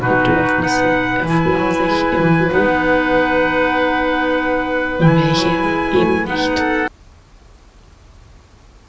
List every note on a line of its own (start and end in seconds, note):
0.00 0.62 B2
0.00 1.26 D#4
0.00 0.64 F#4
0.00 0.62 B4
0.62 1.23 B3
0.62 6.58 B4
0.62 1.25 F#5
1.23 1.54 E3
1.23 2.49 E4
1.23 2.52 G#5
1.57 1.87 F#3
1.87 2.18 G#3
2.19 2.50 E3
2.49 5.01 B3
2.49 4.99 D#4
2.49 5.00 F#5
5.00 5.33 E3
5.00 6.25 E4
5.00 6.25 G#5
5.33 5.62 F#3
5.62 5.93 G#3
5.94 6.25 A3
6.25 6.88 B3
6.25 6.88 D#4
6.25 6.88 F#5
6.58 6.88 A4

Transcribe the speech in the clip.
Bedürfnisse erfüllen sich im Büro und welche eben nicht.